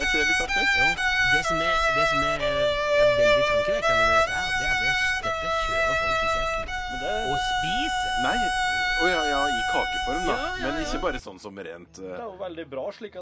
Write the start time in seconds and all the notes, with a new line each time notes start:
0.00 F#5
0.48 G5
0.97 F#5
1.43 E5
2.39 D5
3.81 E5
4.26 F#5
5.23 E5
6.67 F#5